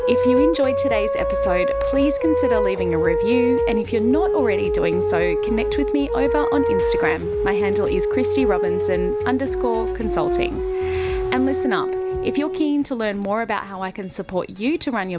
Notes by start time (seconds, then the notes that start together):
0.00 B4
0.54 C#5
2.19 B4
2.76 A#4
3.88 G#4
6.07 A#4
7.21 G#4
9.42 F#4
9.98 F4
10.52 F#4